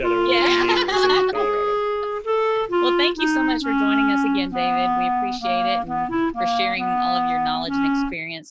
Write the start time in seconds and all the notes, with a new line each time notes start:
0.01 F4
0.89 F#4
1.31 G#4
2.24 A4
2.69 F4
3.15 D#4
3.60 C#4
4.50 B3
5.40 A#3
5.86 B3
6.09 E4
6.33 A#3
6.76 B3
7.65 C#4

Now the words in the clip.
other. We'll yeah. be neighbors in Colorado. Well, thank you so much for joining us again, David. We appreciate it and for sharing all of your knowledge and experience